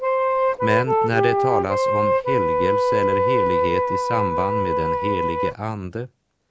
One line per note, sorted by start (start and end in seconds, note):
0.00 0.55 C5
0.57 0.84 B4
0.84 1.09 A4
1.09 1.64 G4
1.68 2.23 C5
2.23 5.53 B4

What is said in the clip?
Men när det talas om helgelse eller helighet i samband med den helige Ande